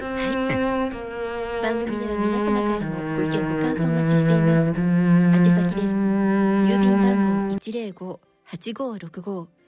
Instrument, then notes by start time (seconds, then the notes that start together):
cello
0.00 C4
0.91 A#3
1.89 G#3
2.81 D#3
3.77 E3
4.76 F3
5.71 G3